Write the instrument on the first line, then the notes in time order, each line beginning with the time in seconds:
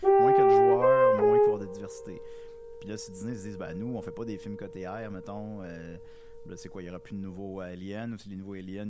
horn
0.03 G4
0.80 C5
1.19 G#4
1.56 A#4